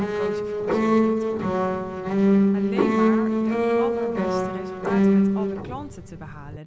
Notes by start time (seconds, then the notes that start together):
0.00 G#3
0.72 A3
1.41 F#3
2.09 G3
2.81 A3
3.50 A#3
4.15 F#3
4.88 G3